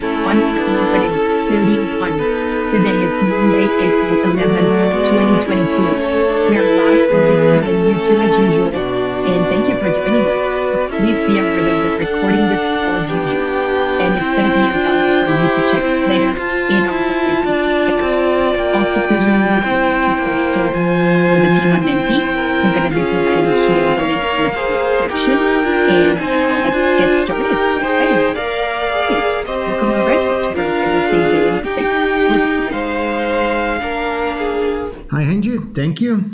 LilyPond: <<
  \new Staff \with { instrumentName = "violin" } { \time 4/4 \tempo 4 = 55 a'2 b'2 | d''4 cis''4 b'4 a'4 | d''2 e''4 fis''4 | g''2. a''4~ |
a''4 g''2 gis''4 | g''4 f''2 g''4 | gis''4 g''4 f''4 dis''4 | f''4 g''4 f''2 | }
  \new Staff \with { instrumentName = "violin" } { \time 4/4 e'4 a'2 gis'4 | fis'4 e'8 a'4 gis'8 a'4 | fis'4 b'4 a'2 | g'4 c''2. |
d''2 c''2~ | c''8 ais'8 gis'4 cis''8 c''8 ais'4 | c''4 ais'8 c''8 d''4 c''4 | ais'8 gis'8 g'4 c''4 ais'8 gis'8 | }
  \new Staff \with { instrumentName = "viola" } { \time 4/4 cis'8 d'8 e'4 b4 e'4 | a8 b8 cis'8. d'16 e'8 b8 cis'4 | d'4 fis'4 e'4 d'4~ | d'4 e'8 f'8 g'8 e'8 f'4~ |
f'2 e'4 f'4 | e'4 f'4 ais'8 gis'8 g'8 f'8 | dis'8 f'8 g'8 gis'8 ais'8 gis'8 g'4 | f'4 dis'2 d'4 | }
  \new Staff \with { instrumentName = "cello" } { \time 4/4 a8 b8 cis'4 dis'4 e'4 | fis8 gis8 a4 e'8 e8 a4 | b,4 b4 cis'4 d'4 | b4 c'8 d'8 e'8 c'8 f'8 e'8 |
d'8 c'8 ais8 g8 c'8 ais8 f4 | c'4 cis'8 c'8 ais4 dis'8 d'8 | c'8 d'8 dis'4 ais4 c'4 | d'4 dis'4 gis4 ais4 | }
>>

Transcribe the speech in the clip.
131. Today is Monday, April 11th, 2022. We are live on Discord and YouTube as usual, and thank you for joining us. So please be aware that we're recording this call as usual, and it's going to be available for you to check out later in our Horizen podcast. Also, please remember to ask your questions for the team on Menti. We're going to be providing here the link on the chat section. And uh, let's get started right away with our update. Welcome, Alberto, to provide us the engineering updates. Welcome, Alberto. Hi, Angie. Thank you.